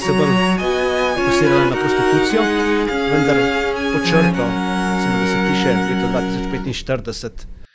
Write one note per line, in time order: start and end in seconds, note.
0.00 0.60 F#3
0.00 1.15 F#4
0.00 0.58 C#5
0.00 0.57 A#5
0.57 1.18 B3
0.57 1.16 D#5
0.57 1.72 G#5
1.15 1.72 C#4
1.15 1.71 F4
1.15 1.43 C#5
1.43 1.71 B4
1.71 2.30 D#4
1.71 2.29 F#4
1.71 2.29 A#4
1.71 2.87 F#5
2.30 2.87 G#3
2.30 2.89 D#4
2.30 4.32 G#4
2.87 4.04 C#4
2.87 6.65 C#4
2.87 3.73 F5
3.75 4.33 G#5
4.04 4.33 F3
4.33 6.65 F#3
4.33 6.65 A#4
4.33 6.64 F#5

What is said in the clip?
se bolj fokusirala na prostitucijo, vendar po črto, recimo, da se piše leta 2045,